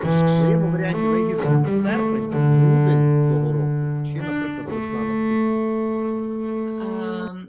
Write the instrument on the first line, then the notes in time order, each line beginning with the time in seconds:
double bass
0.02 E3
0.92 A3
1.43 D3
1.64 G3
1.87 A3
2.32 D3
4.20 D4
4.70 A3